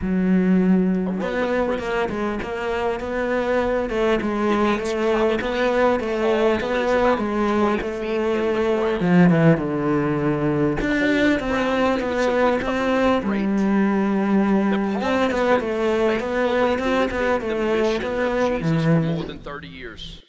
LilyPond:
\new Staff \with { instrumentName = "cello" } { \time 4/4 \tempo 4 = 100 fis2 b4 ais8 gis8 | ais4 b4. a8 gis4 | a4 b4 a4 b4 | gis4 a2 f8 e8 |
d2 d'4 c'4 | b4 c'4 g2~ | g4 c'8 b8 a4 b4 | c'8 b8 a4 b4 e4 | }